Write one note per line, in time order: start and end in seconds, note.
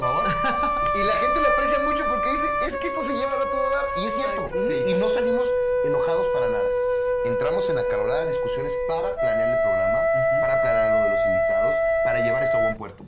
0.00 2.69 D5
2.69 4.49 C#5
4.50 9.15 B4
9.15 12.74 E5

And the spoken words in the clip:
favor. y la gente lo aprecia mucho porque dice, es que esto se lleva a todo dar, y es cierto, Sí. y no salimos enojados para nada. Entramos en acaloradas discusiones para planear el programa, para planear lo de los invitados, para llevar esto a buen puerto.